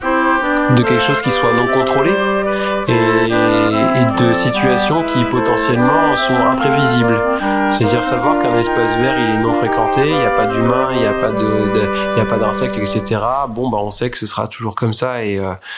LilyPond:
<<
  \new Staff \with { instrumentName = "flute" } { \time 4/4 \tempo 4 = 146 c''4 d''4 f''2 | e''4 d''2 c''4 | d''4 e''4 d''2 | e''4 c''4 d''4 e''4 |
f''4 d''4 g''4 f''4~ | f''4 g''2 f''8 g''8~ | g''8 f''4 dis''8 d''8 dis''4 d''8~ | d''1 | }
  \new Staff \with { instrumentName = "oboe" } { \time 4/4 g'2 c''4 d''4~ | d''8 c''4. b'4 a'4 | g'8 f'8 e'4 a'4 g'4 | b'4 a'4 g'2 |
f'2 ais'4 c''4 | ais'1 | c''8 d''4 c''8 b'8 c''4 b'8~ | b'1 | }
  \new Staff \with { instrumentName = "clarinet" } { \time 4/4 e'4 d'4 a'4 g'4~ | g'2. e'4 | d'4 c'2 b4 | e'2 d'4 c'4~ |
c'4 ais8 c'8 d'4 dis'4 | f'2 dis'4 f'8 g'8~ | g'1~ | g'1 | }
  \new Staff \with { instrumentName = "bassoon" } { \time 4/4 c'4 b4 a4 b4 | c'4 g2 a4 | b4 c'4 f4 g4 | gis4 a4 b4 c'4 |
a4 ais4 g4 ais8 c'8 | d'4 dis'2 d'8 dis'8~ | dis'8 b4 c'4 c4 g8~ | g1 | }
>>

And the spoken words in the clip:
quelque chose qui soit non contrôlé et de situations qui potentiellement sont imprévisibles c'est-à-dire savoir qu'un espace vert, il est non fréquenté, il n'y a pas d'humains, il n'y a pas de, il a pas d'insectes, etc. Bon, bah, on sait que ce sera toujours comme ça et, euh,